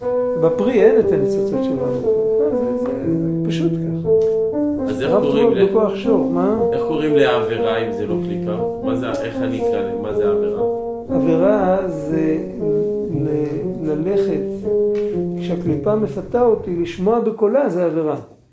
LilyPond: \new Staff \with { instrumentName = "tuba" } { \time 4/4 \tempo 4 = 119 b4. a8 g4 c'8 b8 | a4 b4 e2 | a4 d'8 c'8 b4 g4 | c'4 ais4 a4 ais4 |
f4 ais8 c'8 cis'8 c'8 ais4 | gis4 ais4 c'4 cis'4 | fis4 gis4 cis4 fis4 | g4 gis4 f4 cis4 | }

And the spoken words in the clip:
בפרי אין את הניצוצות של עולם הטוב. אה, זה, זה פשוט כך. אז איך קוראים, ל... בכוח שור, מה? איך קוראים לעבירה אם זה לא קליפה? מה זה, איך אני אקרא, ל- מה זה עבירה? עבירה זה ל- ללכת, כשהקליפה מפתה אותי, לשמוע בקולה זה עבירה.